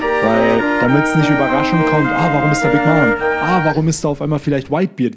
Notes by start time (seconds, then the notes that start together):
0.00 A#3 G4 D5 A#5
0.31 C4 D#5
0.58 D4 F4 A#4
0.87 D#4 G5
1.18 D4
1.47 C4 C5
1.77 A#3
2.01 G#3 F5
2.59 A#3 D4 A#4
3.17 D#3 A#3 G5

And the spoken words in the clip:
weil damit es nicht überraschend kommt, ah, warum ist da Big Mom? Ah, warum ist da auf einmal vielleicht Whitebeard?